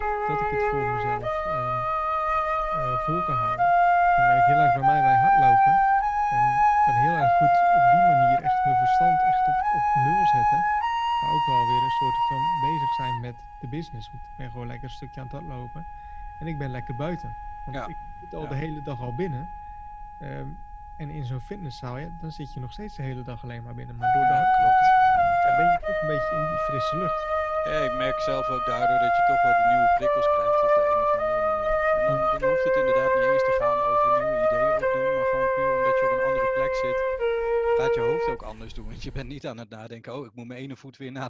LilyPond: \new Staff \with { instrumentName = "flute" } { \time 4/4 \tempo 4 = 50 gis'4 dis''2 f''4 | g''4 gis''4 f''4 fis''4 | gis''4 ais''2 gis''4~ | gis''1~ |
gis''1 | fis''4 f''8 dis''2~ dis''8 | f''4 d''4 dis''4 c''4 | d''8 dis''8 c''2 ais'4 | }